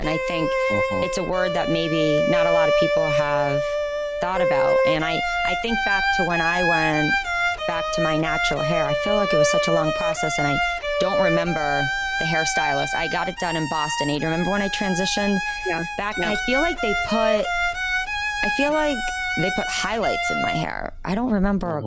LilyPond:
\new Staff \with { instrumentName = "violin" } { \time 4/4 \tempo 4 = 93 c''2 d''2~ | d''2~ d''8. c''4 f''16~ | f''8. g''4 gis''4 g''8 f''8 dis''16~ | dis''8. f''8 dis''8 d''4. dis''8 f''16~ |
f''8. d''4 g''2~ g''16~ | g''8. ais''4~ ais''16 gis''2~ | gis''4 fis''4 f''8 dis''8 f''8 fis''8 | gis''4 fis''2 f''4 | }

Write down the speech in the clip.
And I think uh-huh. it's a word that maybe not a lot of people have thought about. And I, I think back to when I went back to my natural hair, I feel like it was such a long process and I don't remember the hairstylist. I got it done in Boston. Do You remember when I transitioned yeah. back? Yeah. And I feel like they put, I feel like they put highlights in my hair. I don't remember mm-hmm.